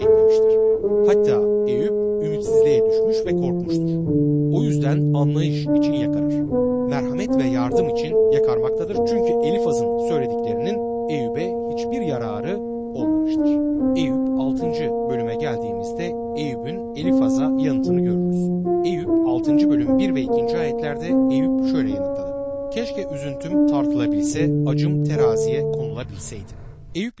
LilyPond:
\new Staff \with { instrumentName = "tuba" } { \time 4/4 \tempo 4 = 74 a4 gis2 a4 | f8 e8 d2 d'4 | b4 c'8 ais8 a4 ais4~ | ais1 |
dis'8 d'8 c'4 ais2~ | ais4 c'4 f4 f'8 e'8 | d'8 c'8 ais4 c'4 cis'4~ | cis'4 d'4 d4 a4 | }